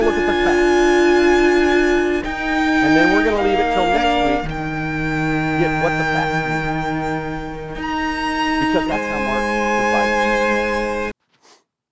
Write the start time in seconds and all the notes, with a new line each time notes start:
0.00 D4 F4 A#4 G#5
2.22 D#4 G5
3.34 A#3 F5
3.91 D4
4.43 D#3 D#4
4.49 G5
7.75 D#4
7.81 A#5
8.88 G#3 C5 G#5